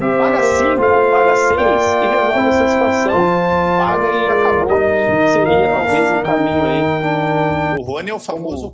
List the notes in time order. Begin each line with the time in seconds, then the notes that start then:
0.00 C4 G4 C5 E5
0.39 A#3
0.77 A3 F4 F5
1.56 A#3 D5 G5
2.33 C4 E4 C5
3.08 F3 F4 A5
3.87 A#3 A#4 D5
4.26 G#3
4.68 G3 D#4 D#5
5.08 D#3
5.45 A#3 F5
5.85 D4
6.22 D#3 D#4 G5
7.01 D4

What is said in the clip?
paga 5, paga 6 e resolve essa situação, paga e acabou. Seria é talvez um caminho aí. O Rony é o famoso Como...